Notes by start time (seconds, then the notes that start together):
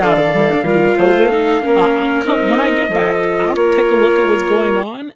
0.00 D3 A4 D5 F5
0.33 G3
0.49 D4
0.63 G3 F4 A#4
0.97 A3 C5
1.29 D#4 A4
1.61 A#3 C#4 A#4
2.24 C4 D#4 D#5
2.88 F3 F4 A4
3.55 A#3 A#4 C#5